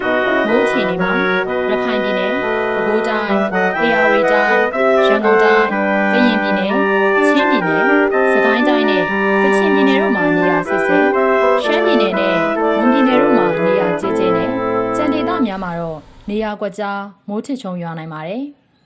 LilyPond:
<<
  \new Staff \with { instrumentName = "clarinet" } { \time 4/4 \tempo 4 = 124 dis''2 cis''4 dis''4~ | dis''2~ dis''8. e''8 fis''8 g''16~ | g''8. fis''4 e''4 fis''4 g''16~ | g''4.~ g''16 ais''4 a''4 g''16~ |
g''8. a''4. ais''4.~ ais''16~ | ais''4 a''4 g''4 e''4 | d''4 e''4 d''8 c''8 b'4~ | b'4 a'2. | }
  \new Staff \with { instrumentName = "trumpet" } { \time 4/4 fis'4 b'4 ais'4 b'4~ | b'2.~ b'16 dis''8 e''16~ | e''8. dis''4 e''8 d''8 c''4 b'16~ | b'4.~ b'16 d''4. c''8 ais'16~ |
ais'8. dis''4 d''2~ d''16~ | d''4. c''8 b'4 c''4 | d''8 a'8 b'4 a'2 | gis'4 e'2. | }
  \new Staff \with { instrumentName = "horn" } { \time 4/4 dis'8 e'8 fis'2.~ | fis'2~ fis'8. g'8 a'8 b'16~ | b'4~ b'16 a'8 g'4 a'4 d'16~ | d'4.~ d'16 g'4. fis'8 g'16~ |
g'4.~ g'16 fis'4 g'4~ g'16~ | g'4 fis'4 g'2 | f'4 e'2 f'4 | e'8 d'8 c'2. | }
  \new Staff \with { instrumentName = "bassoon" } { \time 4/4 b,8 cis8 dis8 e8 fis4 b,4~ | b,4 a4.~ a16 g8 fis8 e16~ | e16 e'4 b8 c'4 a4 g16~ | g2~ g8. d'4 dis'16~ |
dis'16 d'8 c'4 d'4 g4~ g16~ | g4 d'4 e'8 d'8 c'8 b8 | a4 gis4 a4 d4 | e4 a,2. | }
>>